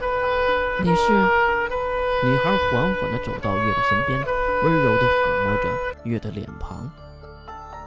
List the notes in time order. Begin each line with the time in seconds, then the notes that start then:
0.00 B4
0.86 A#4
1.69 B4
3.41 C#5
4.26 B4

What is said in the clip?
你是？女孩缓缓地走到月的身边，温柔地抚摸着月的脸庞。